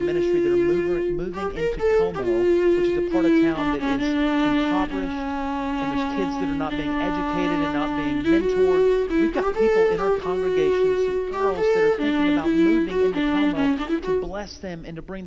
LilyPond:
\new Staff \with { instrumentName = "viola" } { \time 4/4 \tempo 4 = 135 f'2. g'8 ais'8 | a'8. g'16 f'2 e'4 | d'8 cis'8 d'2 cis'4~ | cis'2. d'4~ |
d'2~ d'8 e'8 fis'4~ | fis'8 e'8 fis'16 g'16 a'4 g'8 fis'4~ | fis'4. g'8 a'4 d'4 | e'4 fis'8 d'4 cis'8 d'16 e'16 fis'8 | }